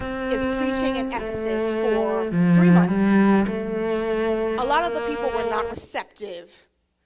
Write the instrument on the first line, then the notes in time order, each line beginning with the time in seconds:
cello
0.00 C4
1.19 A3
2.31 F3
2.88 G3
3.47 A3
4.60 A#3